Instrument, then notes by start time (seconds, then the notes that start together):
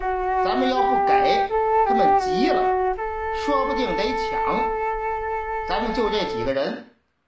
flute
0.00 F#4
0.73 G4
1.49 A4
1.85 G4
2.19 F#4
2.97 A4